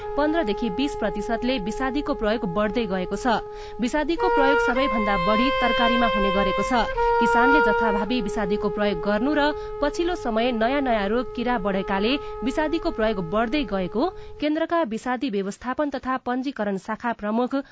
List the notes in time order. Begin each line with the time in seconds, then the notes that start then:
0.00 G#4
4.17 A#4
4.74 C5
6.95 A#4
8.06 G#4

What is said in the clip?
पन्ध्रदेखि बीस प्रतिशतले विषादीको प्रयोग बढ़दै गएको छ। विषादीको प्रयोग सबैभन्दा बढ़ी तरकारीमा हुने गरेको छ। किसानले जथाभावी विषादीको प्रयोग गर्नु र पछिल्लो समय नयाँ नयाँ रोग किरा बढ़ेकाले विषादीको प्रयोग बढ़दै गएको केन्द्रका विषादी व्यवस्थापन तथा पञ्जीकरण शाखा प्रमुख